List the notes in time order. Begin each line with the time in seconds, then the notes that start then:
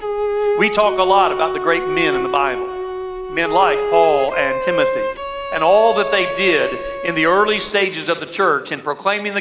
0.00 G#4
0.85 F#4
3.42 G#4
4.29 C5
5.16 C#5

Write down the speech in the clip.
We talk a lot about the great men in the Bible, men like Paul and Timothy, and all that they did in the early stages of the church in proclaiming the